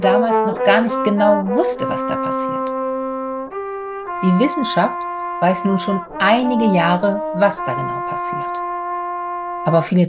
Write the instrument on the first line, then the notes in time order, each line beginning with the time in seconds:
trombone
0.01 B3
0.26 A3
0.56 B3
0.87 C4
1.16 D4
1.47 B3
1.76 C4
3.50 G4
4.06 F4
6.12 D#4
6.41 D4
6.99 D#4
7.56 F4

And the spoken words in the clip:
damals noch gar nicht genau wusste, was da passiert. Die Wissenschaft weiß nun schon einige Jahre, was da genau passiert. Aber viele